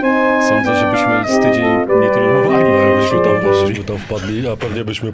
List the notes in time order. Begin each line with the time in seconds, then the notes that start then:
0.00 C4 D#4 C5 G#5
0.63 B3 D4 D5 G5
0.93 F5
1.23 C4 D#4 G4 D#5
1.56 F4 A4
1.86 G3 G4 B4 D5
2.47 C4 C5 D#5
3.10 F3 G#4 D5
3.41 G3 G4 B4